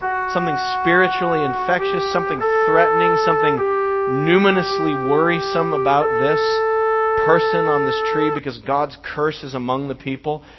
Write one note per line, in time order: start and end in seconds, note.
0.01 1.78 F#4
1.78 2.38 G4
2.39 3.57 A4
3.57 5.97 G4
6.00 8.39 A4